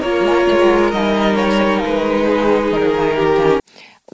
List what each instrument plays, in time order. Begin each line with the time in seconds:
0.00 cello A#3, viola F4, violin A#4 C#5
0.51 cello G#3
0.90 cello G3, viola D#4, violin D#5
1.35 violin C#5
1.84 cello G#3, violin B4
2.26 violin G#4
2.71 cello D#3, violin A#4
3.16 violin G4
3.40 viola C#4